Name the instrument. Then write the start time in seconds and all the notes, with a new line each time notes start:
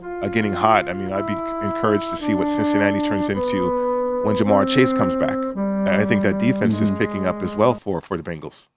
bassoon
0.00 F4
1.11 E4
2.20 D4
3.33 B3
4.43 C4
5.54 G3
6.71 G#3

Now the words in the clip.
uh, getting hot. I mean, I'd be encouraged to see what Cincinnati turns into when Ja'Marr Chase comes back. I think that defense is picking up as well for for the Bengals.